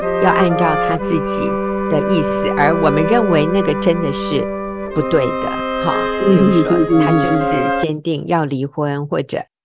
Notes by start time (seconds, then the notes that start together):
0.00 F3 G4 C5 D#5
0.49 G#4 D5 F5
0.97 G3 G4 B4 D5
4.89 C4 C5 D#5
5.90 G#4
6.88 C#4 C#5 F5
7.38 C5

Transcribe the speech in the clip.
要按照他自己的意思，而我们认为那个真的是不对的，哈，比如说他就是坚定要离婚，或者